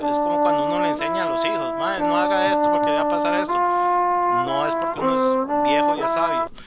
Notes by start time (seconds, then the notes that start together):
0.00 D4
0.98 E4
1.98 D4
3.47 F4
4.46 E4
5.00 C4
5.46 D4
5.99 E4